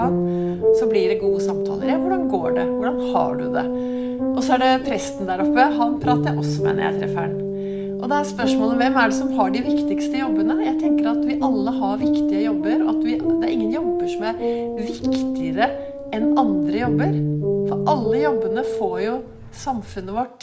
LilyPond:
\new Staff \with { instrumentName = "tuba" } { \time 4/4 \tempo 4 = 100 f4 a4 g4 c'4 | b2. c'4 | cis'4 d'4 d4 g4~ | g2 c'2 |
d'4 dis'4 d'4 c'4 | d'4 dis'4 e'4 f'4 | ais4 c'4 cis'4 d'4 | d4 g4 a2 | }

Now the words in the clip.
han, så blir det gode samtaler. Ja, 'Hvordan går det? Hvordan har du det?' Og så er det presten der oppe. Han prater jeg også med når jeg treffer han. Og da er spørsmålet hvem er det som har de viktigste jobbene? Jeg tenker at vi alle har viktige jobber, og at vi, det er ingen jobber som er viktigere enn andre jobber. For alle jobbene får jo samfunnet vårt